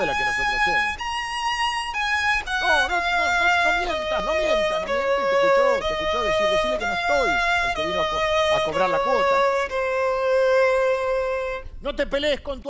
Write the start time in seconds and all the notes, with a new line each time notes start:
0.00 G#5
0.98 A#5
1.94 G#5
2.46 F#5
2.89 F5
3.88 D#5
4.87 C#5
5.81 D#5
6.80 F5
7.75 D#5
8.71 C#5
9.69 C5